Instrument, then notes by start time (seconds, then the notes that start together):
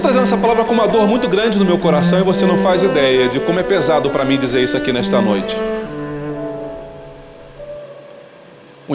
cello
0.00 G3
0.46 A3
0.66 B3
0.91 C4
1.14 B3
1.33 A3
1.56 G3
1.83 F3
2.26 G3
2.71 C4
3.14 B3
3.35 A3
3.60 B3
4.05 C#4
4.50 D4
4.97 G3
5.41 A3
5.85 D3